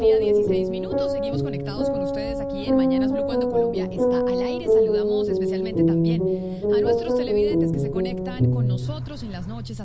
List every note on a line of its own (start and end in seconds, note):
0.00 0.20 A3
0.20 0.42 G#3
0.46 0.90 F#3
0.90 1.32 C#4
1.32 1.76 C#3
1.77 2.65 C#4
2.66 3.10 C4
3.10 3.31 C#4
3.31 3.52 B3
3.52 3.73 A#3
3.73 3.95 F#3
3.97 4.64 B3
4.66 4.86 A3
4.86 5.27 G#3
5.27 5.72 F#3
5.75 6.18 E3
6.18 6.62 F#3
6.62 6.84 G#3
6.84 7.06 A#3
7.06 7.27 B3
7.27 7.49 G#3
7.50 7.72 E3
7.72 7.93 C#3
7.93 8.37 F#3
8.39 8.83 B2